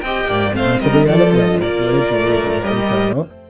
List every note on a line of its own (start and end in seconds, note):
0.00 0.25 C4
0.00 0.50 G4
0.00 0.29 D#5
0.00 0.52 G5
0.25 0.51 A#3
0.25 0.55 D5
0.50 0.79 A3
0.50 1.02 C4
0.50 0.80 C5
0.50 0.79 F5
0.79 1.06 G3
0.79 1.06 A#4
0.79 1.06 D#5
1.06 1.59 F3
1.06 2.63 F4
1.06 1.59 A4
1.06 1.33 D5
1.34 1.60 D#5
1.59 2.12 A#3
1.59 3.13 A#4
1.59 2.65 D5
2.12 2.62 A3
2.62 3.13 G3
2.62 3.13 G4
2.62 3.13 D#5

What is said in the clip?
အဲနောက်စပယ်ယာလည်းអော်တာပါပဲသူကလည်းတင်ပြီးလိုက်တာနဲ့အဲ့ဒီခါကတော့